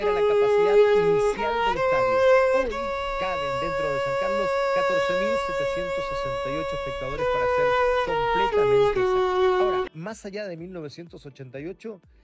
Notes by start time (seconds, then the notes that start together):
0.00 G#4
1.37 A#4
1.76 C5
2.71 C#5
7.17 B4
8.07 A#4
8.52 G#4
8.96 F#4